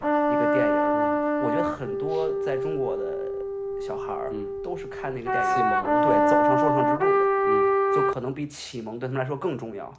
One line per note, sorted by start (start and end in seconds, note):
0.02 1.77 D4
1.77 5.26 G4
5.26 5.84 F#4
5.84 7.00 D4
7.00 8.13 G4